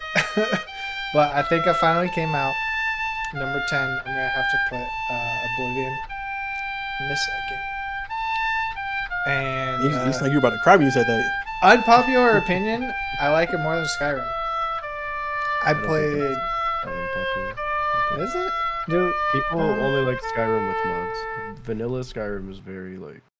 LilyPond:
\new Staff \with { instrumentName = "oboe" } { \time 4/4 \tempo 4 = 89 dis''4 g''4 e''4 a''4~ | a''4 f''4 g''4 a''4~ | a''4 g''2. | a''4 g''8 f''8 e''4 f''4 |
g''4 a''2 g''4 | f''4 e''4 d''2 | e''4 c''4 d''4 e''4 | d''4 c''4 a'2 | }